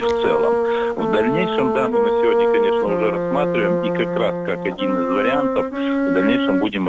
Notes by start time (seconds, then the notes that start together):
0.00 A#3
0.97 A3
1.90 A#3
2.85 F3
4.77 C4
5.71 C#4